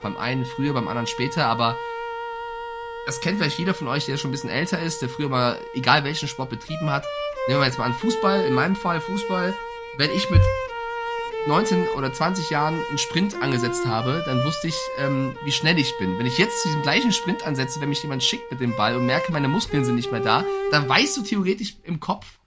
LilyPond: \new Staff \with { instrumentName = "violin" } { \time 4/4 \tempo 4 = 90 ais'1~ | ais'1~ | ais'2 dis''8 d''8 c''8 ais'8 | a'4 ais'2 c''4 |
ais'4 a'4 ais'2 | f'4 d''4 c''4 ais'4~ | ais'1 | c''4 ais'8 gis'8 g'2 | }